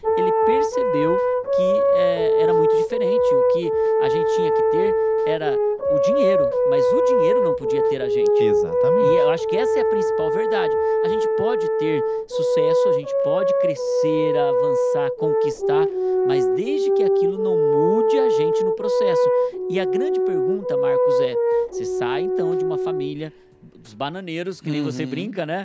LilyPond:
\new Staff \with { instrumentName = "horn" } { \time 4/4 \tempo 4 = 83 a'4 b'4 cis''4 a'4 | b'4 a'2~ a'8 gis'8 | cis''4 b'4. a'8 gis'4 | b'4 a'2.~ |
a'4 b'4 cis''4 b'4~ | b'4 a'8 g'8 fis'4 g'4 | a'2 b'4 fis'4~ | fis'8 b'4 ais'8 fis'2 | }